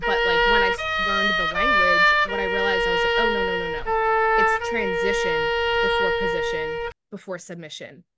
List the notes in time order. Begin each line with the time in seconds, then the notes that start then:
0.01 A#4
0.77 D#5
1.54 D5
2.27 A#4
3.85 A4
4.60 A#4